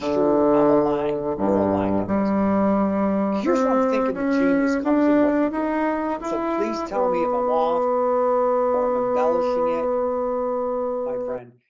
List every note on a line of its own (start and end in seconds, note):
0.00 1.36 D3
1.37 2.06 G2
2.07 3.44 G3
3.44 4.13 C4
4.13 4.82 C#4
4.83 5.51 D4
5.51 6.20 D#4
6.20 6.89 E4
6.92 11.38 B3